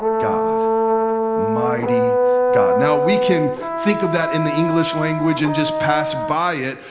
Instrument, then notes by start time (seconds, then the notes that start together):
trombone
0.00 A3
1.84 B3
3.60 E4
5.46 D#4